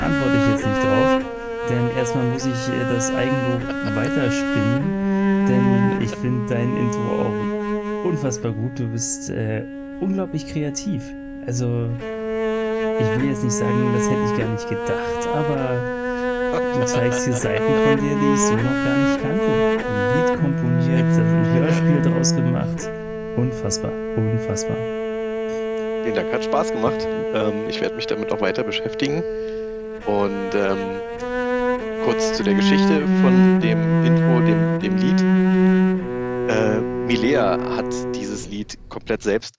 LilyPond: \new Staff \with { instrumentName = "cello" } { \time 4/4 \tempo 4 = 50 cis'8 c'8 ais4 c'4 cis'4 | g4 gis2 cis'4~ | cis'2 a4 gis4 | ais4 b4. a8 gis8 cis'8 |
a8 b8 e2 a4~ | a1~ | a4 ais4 b8 a8 g8 fis8 | e4 fis4 b,2 | }